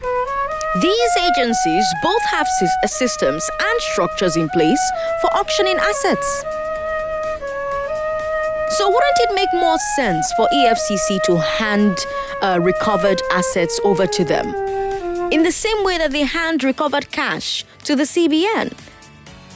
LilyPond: \new Staff \with { instrumentName = "flute" } { \time 4/4 \tempo 4 = 124 b'8 cis''8 dis''4 f''4 fis''4 | gis''4 fis''4 dis''2~ | dis''4~ dis''16 fis''4 e''4 dis''8.~ | dis''16 cis''4 dis''2 cis''8.~ |
cis''16 dis''2 f''4 fis''8.~ | fis''16 gis''8 fis''8 f''4 dis''4.~ dis''16 | cis''2 dis''4 c''4 | ais'4 gis'4 g'4 f'4 | }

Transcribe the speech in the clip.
These agencies both have systems and structures in place for auctioning assets. So, wouldn't it make more sense for EFCC to hand uh, recovered assets over to them? in the same way that they hand recovered cash to the CBN.